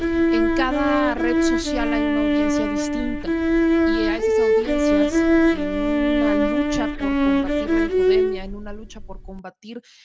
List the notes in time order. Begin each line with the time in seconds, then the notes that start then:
0.00 E4
0.69 D4
1.18 E4
1.64 D4
3.25 E4
4.18 A4
4.66 D4
5.11 E4
5.56 D4
6.99 C#4
7.46 D4
7.67 E4
7.89 F#4